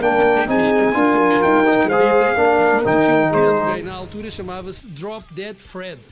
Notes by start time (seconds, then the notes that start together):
0.00 A#3 D4 A#4 G5
0.47 C4 D#4 G#4 G#5
0.94 D4 F4 A#4
1.42 D#4 G5
1.66 D#4
1.85 G#3 C5 F5
1.92 G#4
2.34 A#3 D4 A#4
2.85 D#3 D#4 G5
3.30 G#3 G#4 C5